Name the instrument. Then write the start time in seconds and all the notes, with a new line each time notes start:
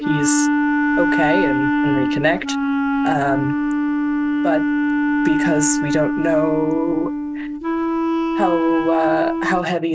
clarinet
0.00 D4
2.41 C#4
3.22 D4
7.61 E4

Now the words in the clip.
he's okay and, and reconnect. Um, but because we don't know how uh, how Heavy